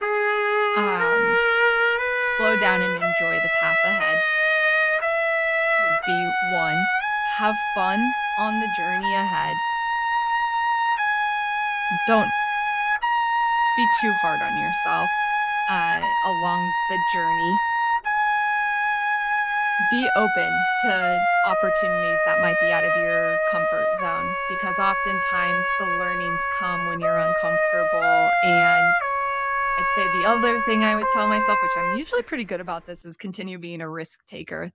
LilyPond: \new Staff \with { instrumentName = "trumpet" } { \time 4/4 \tempo 4 = 60 gis'4 ais'4 b'4 e''4 | dis''4 e''4 fis''4 gis''4~ | gis''4 ais''2 gis''4~ | gis''4 ais''4 gis''2 |
ais''2 gis''2 | fis''4 f''8 dis''2~ dis''8 | cis''2. dis''4 | f''4 cis''2 c''4 | }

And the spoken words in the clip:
Um, slow down and enjoy the path ahead would be one. Have fun on the journey ahead. Don't be too hard on yourself uh, along the journey be open to opportunities that might be out of your comfort zone because oftentimes the learnings come when you're uncomfortable and I'd say the other thing I would tell myself, which I'm usually pretty good about this, is continue being a risk taker.